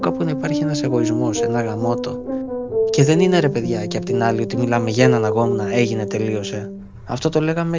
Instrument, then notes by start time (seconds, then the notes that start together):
tuba
0.00 C4
0.44 D4
0.89 D#4
1.34 A#3
1.79 B3
2.26 C4
2.47 B3
2.70 A3
3.12 G3
3.62 F3
4.06 G3
4.51 C4
4.71 B3
4.98 A3
5.41 G3